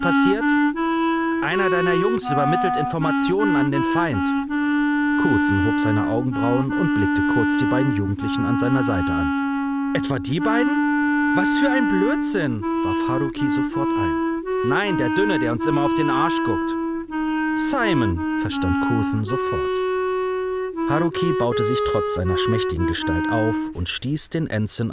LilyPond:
\new Staff \with { instrumentName = "clarinet" } { \time 4/4 \tempo 4 = 81 cis'8 d'8 e'4 fis'4 b4 | cis'8 d'8 e'8 cis'8 d'2~ | d'8 cis'8 d'2 cis'4~ | cis'2 d'2~ |
d'4 e'4 d'8 e'4 fis'8 | dis'4 e'2 dis'4 | e'8 dis'8 cis'4 fis'2 | e'8 fis'8 gis'4 fis'8. e'16 dis'4 | }